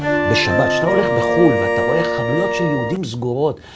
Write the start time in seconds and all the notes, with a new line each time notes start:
0.00 D4 F4 D5 A5
0.42 C4 D#5
0.84 A#3 D5 A#5